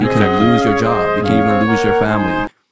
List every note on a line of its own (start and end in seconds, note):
0.00 0.43 C4
0.00 1.66 G#4
0.00 0.64 D#5
0.00 0.20 G#5
0.20 0.39 F#5
0.39 0.84 C#4
0.39 0.80 F5
0.64 0.83 C#5
0.83 1.25 G#3
0.83 1.24 C5
0.83 1.23 D#5
1.23 1.45 C#4
1.23 2.07 C#5
1.23 1.64 F5
1.48 1.66 C4
1.65 2.05 A#3
1.65 2.07 A#4
1.65 2.05 F#5
2.05 2.47 G#3
2.05 2.47 D#4
2.05 2.47 C5
2.05 2.47 G#5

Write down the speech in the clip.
You can lose your job. You can even lose your family.